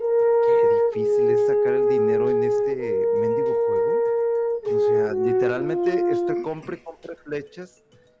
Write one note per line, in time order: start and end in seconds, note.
0.00 0.92 A#4
0.92 2.77 G#4
2.79 4.63 A#4
4.63 5.08 G#4
5.08 5.54 F#4
5.55 6.47 F4